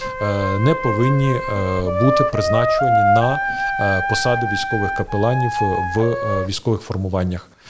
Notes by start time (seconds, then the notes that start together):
0.00 C5
1.85 D5
2.32 D#5
2.78 F5
3.20 G5
5.07 G#5
6.00 C#5